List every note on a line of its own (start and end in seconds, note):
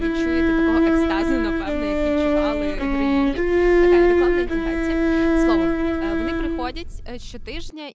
0.00 1.65 E4
1.65 2.76 D4
2.78 3.34 C#4
3.36 4.47 F4
4.48 6.70 E4